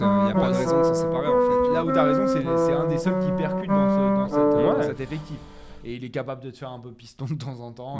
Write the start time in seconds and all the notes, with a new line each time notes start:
0.00 G3
0.33 F#3
0.63 E3
1.23 B3
1.85 C4
2.43 E3
3.03 F#3
3.67 G3
4.30 D3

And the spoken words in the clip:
Il n'y a Bon, pas de raison de s'en séparer, en fait. Là vois. où tu as raison, c'est un des seuls qui percute dans, ce, dans, cette, Ouais. dans cet effectif. Et il est capable de te faire un peu piston de temps en temps.